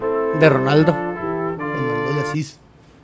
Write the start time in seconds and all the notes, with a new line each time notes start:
0.00 A3 C4 E4 A4
0.41 G3
0.78 F3 D4 F4
1.15 E3 E4 G4
1.56 D3 F4 A4 D5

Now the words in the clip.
de Ronaldo. Ronaldo de Asís.